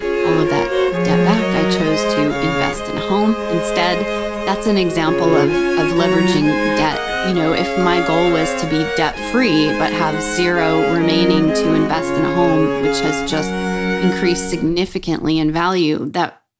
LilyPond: <<
  \new Staff \with { instrumentName = "violin" } { \time 4/4 \tempo 4 = 131 cis''2. dis''4~ | dis''4 f''4 dis''2~ | dis''2. cis''4 | gis''4 ais''4 gis''4 fis''4 |
f''2. fis''4 | gis''2 fis''4 f''4 | dis''2 cis''2 | f''4 fis''2. | }
  \new Staff \with { instrumentName = "violin" } { \time 4/4 gis'4 ais'8 c''8 cis''2 | c''4 cis''4 c''2~ | c''2. gis'4 | cis''2 c''4 dis''4 |
cis''1 | c''2. gis'4 | ais'4 gis'8 fis'8 f'4 gis'4~ | gis'4 ais'2. | }
  \new Staff \with { instrumentName = "viola" } { \time 4/4 f'4. fis'8 gis'4 ais'4 | gis'1~ | gis'2~ gis'8 fis'8 f'4~ | f'4 fis'8 f'8 dis'4 gis'4~ |
gis'2. ais'4 | dis'2. cis'4~ | cis'4 c'4 cis'2~ | cis'1 | }
  \new Staff \with { instrumentName = "cello" } { \time 4/4 cis'8 c'8 ais4 f4 fis4 | gis4 cis4 gis2~ | gis2. cis4 | cis'4 fis4 gis4 ais8 c'8 |
cis'2 c'4 ais4 | gis2. cis'4 | fis4 gis4 cis2~ | cis4 fis2. | }
>>